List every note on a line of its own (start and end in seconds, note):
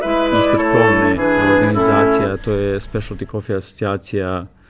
0.00 0.56 G#3
0.00 1.15 E4
0.00 0.57 B4
0.00 0.29 E5
0.31 0.57 D5
0.56 1.13 A3
0.56 1.14 A4
0.56 1.14 C#5
1.15 1.72 E3
1.15 1.71 D4
1.15 1.73 G#4
1.15 1.74 B4
1.71 2.31 A2
1.71 2.29 C#4
1.71 2.30 E4
1.71 2.31 A4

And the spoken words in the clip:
ispod krovne organizacija, to je Specialty Coffee asocijacija